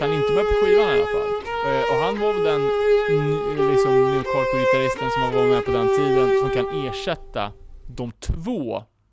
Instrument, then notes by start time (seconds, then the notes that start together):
violin
0.00 G#4
1.44 A#4
2.17 G#4
3.56 G4
4.24 C5
4.96 A#4
5.32 G#4
5.65 G4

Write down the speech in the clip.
Han är inte med på skivan i alla fall. Eh, Och han var väl den liksom neocarcore-gitarristen som var med på den tiden som kan ersätta de två